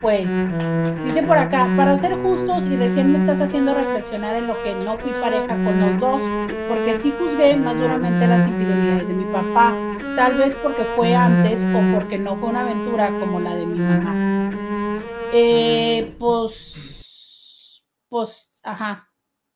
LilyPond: \new Staff \with { instrumentName = "cello" } { \time 4/4 \tempo 4 = 120 gis8 fis8 e4 dis8 e8 fis4 | b,4 fis2 b4 | ais2 b4 fis4 | gis4 a4 ais4 dis4 |
f4 fis4 gis2 | cis'4 ais4 f4 fis4 | gis2.~ gis8 f8 | g4 gis4 ais4 dis4 | }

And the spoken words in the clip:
Pues, dice por acá, para ser justos y recién me estás haciendo reflexionar en lo que no fui pareja con los dos, porque sí juzgué más duramente las infidelidades de mi papá tal vez porque fue antes o porque no fue una aventura como la de mi mamá. Eh, pues, pues, ajá.